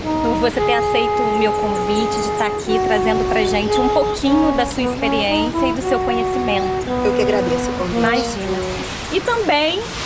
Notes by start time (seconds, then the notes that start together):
0.00 D#4
0.54 G#4
2.62 F#4
3.64 G#4
4.20 C#4
4.75 B3
4.97 C#4
5.26 D#4
5.50 E4
5.78 F#4
6.83 B3
7.87 A#3
8.39 F#3